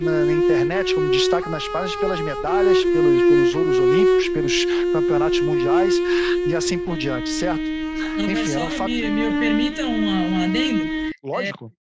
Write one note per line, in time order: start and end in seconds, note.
0.01 0.71 F4
0.71 1.41 F#4
1.41 2.47 G#4
2.47 2.82 F#4
2.82 3.53 F4
3.53 4.22 F#4
4.22 6.87 F4
6.88 9.00 D#4
9.01 9.72 D4
9.72 11.12 D#4